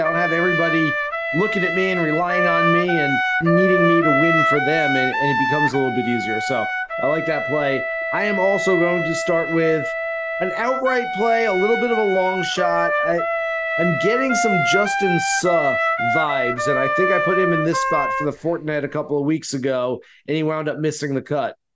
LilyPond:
\new Staff \with { instrumentName = "trumpet" } { \time 4/4 \tempo 4 = 105 d''2 e''2 | d''4 fis''4 d''4 e''4 | fis''4 a''4 fis''2 | e''1~ |
e''2. fis''4~ | fis''2 d''4 e''4~ | e''4 f''4 g''4 e''4 | f''8 e''8 d''2 c''4 | }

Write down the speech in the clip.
I don't have everybody looking at me and relying on me and needing me to win for them, and, and it becomes a little bit easier. So I like that play. I am also going to start with an outright play, a little bit of a long shot. I, I'm getting some Justin Suh vibes, and I think I put him in this spot for the Fortinet a couple of weeks ago, and he wound up missing the cut.